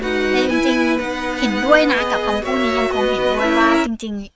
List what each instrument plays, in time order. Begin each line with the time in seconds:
0.00 cello D#4, viola F#4, violin B4 F#5
0.49 viola E4, cello E4, violin G#5
0.98 cello B3, viola D#4, violin F#5
1.95 viola G#4, violin D#5
2.42 cello A#3, viola F#4, violin C#5 E5
2.90 cello B3, violin B4 D#5
3.38 cello C#4, viola E4, violin E5
3.63 violin A#4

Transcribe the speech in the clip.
มแต่จริงๆเห็นด้วยนะกับคำพูดนี้ยังคงเห็นด้วยว่าจริง